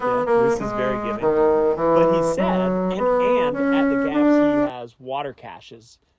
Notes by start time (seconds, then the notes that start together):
0.00 B3
0.26 A#3
0.59 G#3
1.20 D#3
1.76 E3
2.37 F#3
2.97 B3
3.52 C#4
4.11 D4